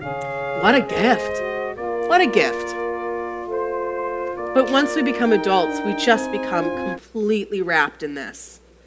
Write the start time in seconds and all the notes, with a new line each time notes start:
0.00 C#3 G#4 C#5 F5
0.86 G#3 C5 D#5
1.35 F#4
1.75 A#3 F4 A#4 D5
3.46 A3 C5
4.36 A#3 A#4 D5
5.23 D#4 G5
5.66 D4
6.09 C4 C5 G#5
6.51 D4 F4
6.74 C4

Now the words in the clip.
What a gift. What a gift. But once we become adults, we just become completely wrapped in this.